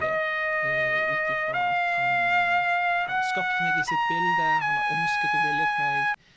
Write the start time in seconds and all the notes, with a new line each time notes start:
0.00 D#5
1.53 F5
3.07 F#5
3.86 A#5
4.60 G#5